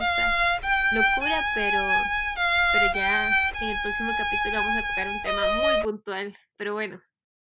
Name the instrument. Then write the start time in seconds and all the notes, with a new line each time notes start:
violin
0.00 F5
0.62 G5
1.20 G#5
2.36 F5
2.93 G5
3.54 G#5
5.25 D#5